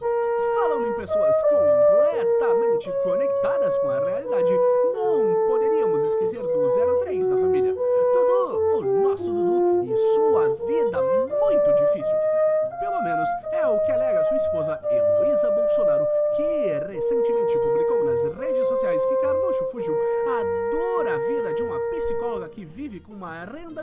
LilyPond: \new Staff \with { instrumentName = "horn" } { \time 4/4 \tempo 4 = 85 ais'4. dis''8 d''4 ais'4 | cis''2 b'4 a'4~ | a'4 b'4 fis'4 b'4 | a'8 g'8 f'4 a'4 ais'8 c''8 |
d''4 dis''4 f''4 dis''4~ | dis''4 d''2. | ais'2 c''2 | ais'1 | }